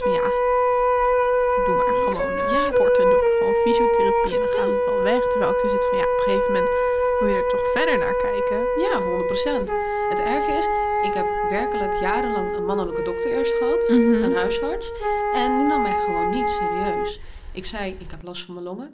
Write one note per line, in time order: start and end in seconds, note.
0.00 2.14 B4
2.17 2.70 C#5
2.71 3.21 B4
3.21 4.29 A#4
4.30 9.66 B4
9.66 12.87 G#4
12.87 15.00 A#4
15.00 17.14 G#4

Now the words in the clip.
van ja, doe maar gewoon eh, Ja. sporten, doe maar gewoon fysiotherapie en dan gaat Ja. het wel weg. Terwijl ik zo zit van ja, op een gegeven moment wil je er toch verder naar kijken. Ja, 100%. Het erge is, ik heb werkelijk jarenlang een mannelijke dokter eerst gehad, Mhm. een huisarts. En die nam mij gewoon niet serieus. Ik zei, ik heb last van mijn longen.